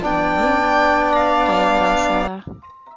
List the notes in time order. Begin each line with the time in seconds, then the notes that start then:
0.00 B3 D4 D5 G5
1.14 F5